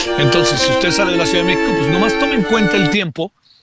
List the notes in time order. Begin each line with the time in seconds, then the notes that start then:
0.00 A#3 F4 D5 G5
0.57 C4 E4 C5
0.83 C#4 A#4
1.11 A4 A5
1.86 G5
2.40 D4 F#5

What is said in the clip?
Entonces, si usted sale de la Ciudad de México, pues nomás tome en cuenta el tiempo